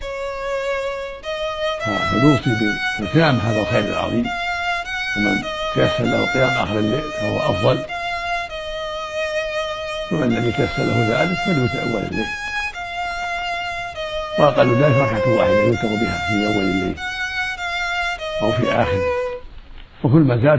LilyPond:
\new Staff \with { instrumentName = "violin" } { \time 4/4 \tempo 4 = 99 cis''2 dis''4 e''4 | fis''4 dis''2 f''4 | fis''4 dis''4 f''4 dis''4~ | dis''4 f''4 dis''2~ |
dis''4 f''2. | gis''4 f''2 dis''4 | cis''4 c''4 f''2 | fis''4 f''4 dis''8. cis''16 b'4 | }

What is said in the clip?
له فنوصي باغتنام هذا الخير العظيم. ومن تيسر له القيام آخر الليل فهو أفضل. ومن لم يتيسر له ذلك فليوتر اول الليل. وأقل ذلك ركعة واحدة يوتر بها في أول الليل. أو في اخره وكل ما زاد